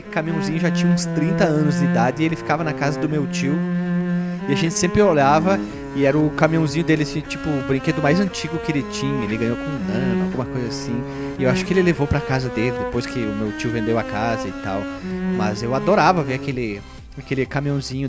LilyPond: \new Staff \with { instrumentName = "cello" } { \time 4/4 \tempo 4 = 116 gis8 g8 f4 e4 f4 | ais,4 c4 f2~ | f8 g8 gis4 gis,4 cis4~ | cis2 cis'4 c'4 |
ais4 gis4 cis'4 fis4 | cis2 fis8 gis8 ais4 | b4 cis'4 dis'4 c'4 | cis'4 fis4 gis4 cis4 | }